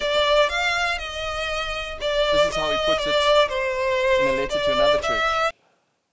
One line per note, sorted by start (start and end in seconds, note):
0.00 0.49 D5
0.49 0.98 F5
0.98 1.98 D#5
2.00 2.50 D5
2.52 2.98 D#5
2.98 3.48 D5
3.49 4.49 C5
4.49 4.99 D5
5.02 5.51 E5